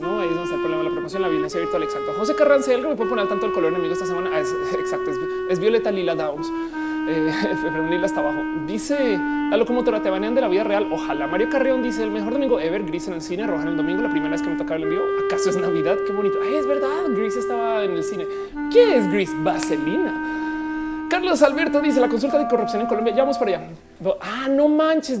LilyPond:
\new Staff \with { instrumentName = "clarinet" } { \time 4/4 \tempo 4 = 81 f'4. fis'8 gis'2 | fis'1~ | fis'8 e'8 dis'2. | d'4 dis'2.~ |
dis'2 d'2 | g'1~ | g'4 d'4 dis'2~ | dis'4 d'4 ais2 | }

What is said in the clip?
no? Ahí es donde está el problema la promoción, la violencia virtual. Exacto. José Carrancel, me puede poner tanto el color enemigo esta semana. Ah, es, exacto, es, Violeta Lila Downs. Eh, perdón, Lila está abajo. Dice la locomotora te banean de la vida real. Ojalá. Mario Carreón dice el mejor domingo ever. Gris en el cine, roja en el domingo. La primera vez que me tocaba el envío. ¿Acaso es Navidad? Qué bonito. es verdad. Gris estaba en el cine. ¿Qué es Gris? Vaselina. Carlos Alberto dice la consulta de corrupción en Colombia. Ya vamos para allá. Ah, no manches,